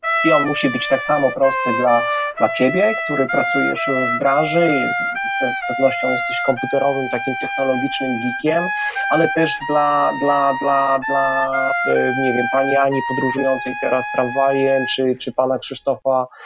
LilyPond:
\new Staff \with { instrumentName = "trumpet" } { \time 4/4 \tempo 4 = 128 e''4 d''2 c''4 | d''4 e''2 f''4 | e''4 f''2 g''4 | f''2 g''2~ |
g''2 gis''4 g''4 | gis''8 ais''2. a''8~ | a''8 f''4 g''2 ais''8~ | ais''8 gis''2.~ gis''8 | }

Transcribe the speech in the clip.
i on musi być tak samo prosty dla, dla ciebie, który pracujesz w branży, z pewnością jesteś komputerowym, takim technologicznym geekiem, ale też dla, dla, dla, dla e, nie wiem, pani Ani podróżującej teraz tramwajem, czy, czy pana Krzysztofa